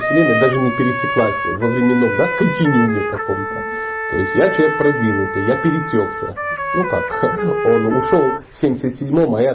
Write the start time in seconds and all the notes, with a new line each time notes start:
0.00 D#5
0.52 C#5
1.61 B4
2.64 A4
2.87 G#4
3.17 A4
6.36 D5
6.57 C#5
6.83 B4
7.11 A4
7.37 G#4
7.90 A4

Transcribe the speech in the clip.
вселенной даже не пересеклась во временном да, континууме каком-то. То есть я человек продвинутый, я пересекся. Ну как, он ушел в 77-м, а я